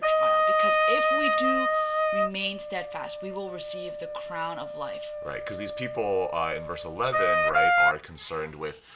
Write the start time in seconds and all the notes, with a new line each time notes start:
0.02 D#5
2.31 D5
7.11 D#5
7.53 F5